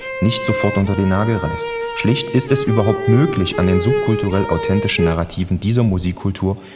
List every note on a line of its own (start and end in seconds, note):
0.00 0.82 C5
0.85 2.46 A#4
2.46 2.67 G#4
2.67 3.49 G4
3.51 4.29 G#4
4.29 4.91 A#4
4.96 5.16 G#4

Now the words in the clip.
nicht sofort unter den Nagel reißt? Schlicht ist es überhaupt möglich, an den subkulturell authentischen Narrativen dieser Musikkultur